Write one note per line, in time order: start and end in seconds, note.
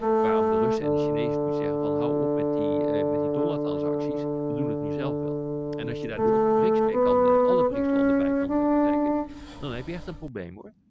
0.00 0.79 A3
0.79 6.11 D3
6.16 6.91 A3
6.91 7.70 B3
7.70 8.47 C#4
8.47 9.26 D4